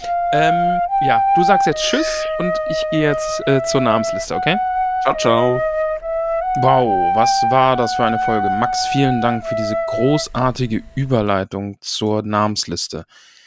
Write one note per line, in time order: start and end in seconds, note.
0.00 0.86 F5
0.86 1.70 G5
1.70 3.39 D#5
3.39 4.25 E5
4.29 5.12 F#5
5.12 5.98 D#5
6.00 6.41 E5
6.41 6.83 F#5
6.84 7.69 G5
7.69 9.40 F#5
9.40 10.26 E5